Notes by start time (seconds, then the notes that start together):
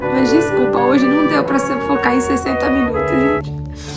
0.00 B3 D4 F#4 B4
0.24 A3
0.48 G3 G4
0.75 C#5
0.95 F#3 G4 B4 D5
1.21 E3
1.45 F#3 C#4 C#5
1.71 A#4
1.93 F#4
2.44 B3 B4 D#5
2.93 A#3 G#4 E5
3.13 G#3